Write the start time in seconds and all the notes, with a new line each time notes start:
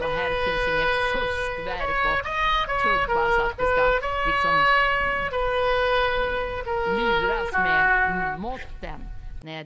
0.00 B4
1.79 C#5
2.24 D#5
2.67 C#5
3.07 A#4
3.58 B4
4.01 C#5
5.31 B4
6.65 A#4
7.52 F#4